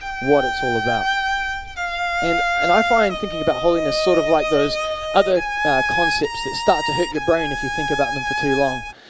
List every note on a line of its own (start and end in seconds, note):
0.00 1.75 G5
1.75 3.10 F5
3.10 5.34 D#5
5.35 6.23 G#5
6.23 7.13 A#5
7.14 8.93 G#5